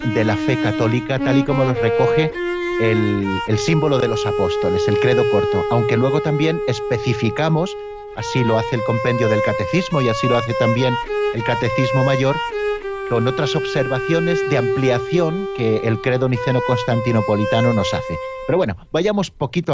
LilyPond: \new Staff \with { instrumentName = "violin" } { \time 4/4 \tempo 4 = 103 dis'2 cis'8 c'8 ais4 | f'4. ais'8 gis'2~ | gis'1~ | gis'2 ais'4 c''4~ |
c''4 cis''4 c''8 ais'8 gis'8 ais'8 | c''4 ais'8 gis'8 g'2~ | g'1 | b'4 c''2. | }